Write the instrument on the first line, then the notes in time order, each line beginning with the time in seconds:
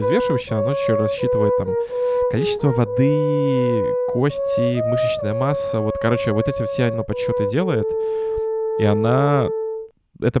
horn
0.00 B4
0.47 C#5
1.18 B4
1.64 A#4
1.89 B4
2.35 G#4
2.59 A#4
2.84 B4
4.27 C#5
4.74 D#5
5.19 C#5
7.08 B4
7.57 A4